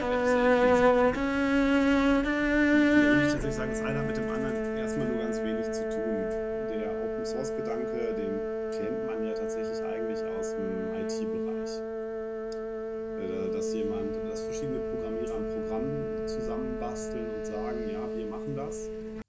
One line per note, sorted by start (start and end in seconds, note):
0.00 1.13 B3
1.14 2.24 C#4
2.24 3.37 D4
3.42 19.22 A3